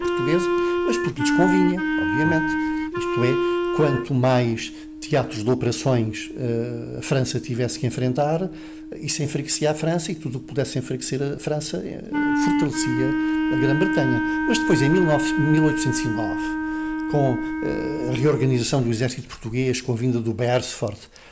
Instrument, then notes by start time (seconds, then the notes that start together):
clarinet
0.00 F4
1.17 D4
1.74 D#4
2.91 F4
4.05 D#4
12.10 D4
12.69 D#4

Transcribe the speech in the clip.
portuguesa, mas porque lhes convinha, obviamente. Isto é, quanto mais teatros de operações uh, a França tivesse que enfrentar, isso enfraquecia a França e tudo o que pudesse enfraquecer a França fortalecia a Grã-Bretanha. Mas depois, em 19, 1809, com a reorganização do exército português, com a vinda do Beresford,